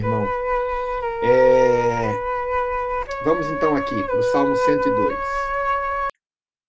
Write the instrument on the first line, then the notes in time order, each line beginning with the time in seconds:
flute
0.01 B4
1.01 A#4
2.02 B4
3.07 C#5
4.08 B4
5.09 C#5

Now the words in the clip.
irmão. É... Vamos então aqui para o Salmo 102.